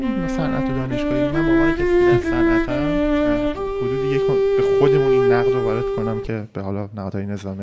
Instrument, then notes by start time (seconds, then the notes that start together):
viola
0.00 C4
0.90 D4
1.33 E4
1.77 F4
2.23 E4
2.68 D4
3.54 G4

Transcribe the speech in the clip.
این صنعت و دانشگاهی. یعنی من به عنوان کسی که در صنعتم حدود یک ماه به خودمون این نقد رو وارد کنم که به حالا نهادهای نظامی